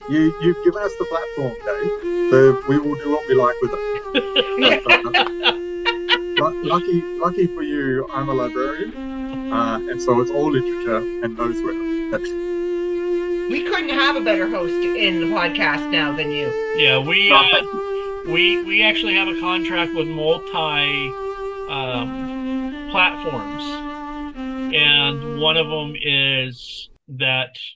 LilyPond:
\new Staff \with { instrumentName = "viola" } { \time 4/4 \tempo 4 = 74 gis'4 ais'4 gis'8 f'8 g'16 gis'16 ais'8~ | ais'8 gis'8 g'4 f'2~ | f'2 dis'4 c'4 | f'2 e'4 f'4~ |
f'4 e'4 f'8 e'8 d'4 | a'4 g'4. f'8 e'4~ | e'4 g'2 c'4 | d'2 c'8 ais4. | }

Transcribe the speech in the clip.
You you've given us the platform, Dave. The we will do what we like with it. That's, uh, lucky lucky for you, I'm a librarian, uh, and so it's all literature and no swearing. We couldn't have a better host in the podcast now than you. Yeah, we no, uh, thank you. We we actually have a contract with multi um, platforms, and one of them is that